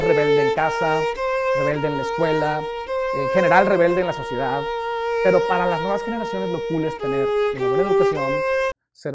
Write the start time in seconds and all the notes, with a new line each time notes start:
0.00 A4
0.57 A#4
1.16 C5
1.74 A#4
2.86 C5
4.00 A#4
6.98 G#4
7.58 G4
8.15 C5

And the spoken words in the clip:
rebelde en casa, rebelde en la escuela, en general rebelde en la sociedad, pero para las nuevas generaciones lo cool es tener una buena educación, ser